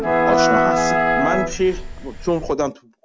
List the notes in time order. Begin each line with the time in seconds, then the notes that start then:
0.00 E3 B3 G#4 E5
0.36 F#4
0.75 G#4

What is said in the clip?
آشنا هستید؟ من چون خودم تو